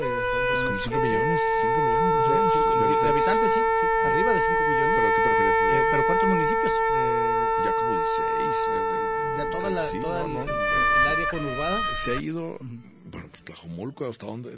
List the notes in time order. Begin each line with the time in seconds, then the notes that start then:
0.00 B4
0.90 A4
10.46 D5
11.34 D#5